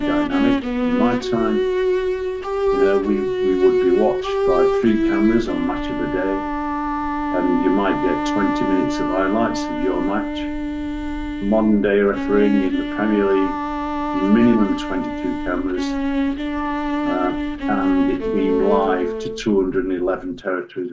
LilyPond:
\new Staff \with { instrumentName = "viola" } { \time 4/4 \tempo 4 = 99 d'8 cis'8 b4 fis'2 | g'4 fis'2 g'4 | e'4 d'2.~ | d'1~ |
d'1 | cis'4 d'2.~ | d'2 cis'4 d'4~ | d'4 cis'4 a2 | }